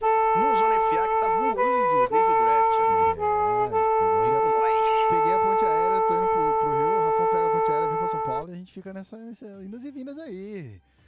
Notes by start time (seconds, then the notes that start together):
0.01 A4
1.55 B4
2.09 A4
3.16 G#4
3.70 A4